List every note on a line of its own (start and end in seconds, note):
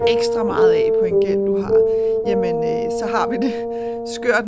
0.00 0.53 A#3
0.55 1.10 A3
1.10 1.65 G3
1.68 2.23 A3
2.23 4.44 A#3